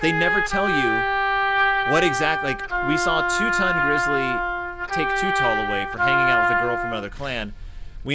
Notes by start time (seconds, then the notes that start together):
0.00 G#4
0.50 G4
2.69 F4
4.88 G4
5.97 F4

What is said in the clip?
They never tell you what exactly. Like we saw Two Ton Grizzly take Too Tall away for hanging out with a girl from another clan. We